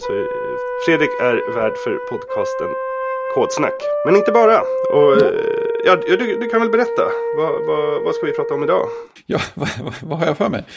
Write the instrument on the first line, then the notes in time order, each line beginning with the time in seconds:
horn
0.01 B4
2.28 C5
3.80 D5
4.58 C5
5.34 A#4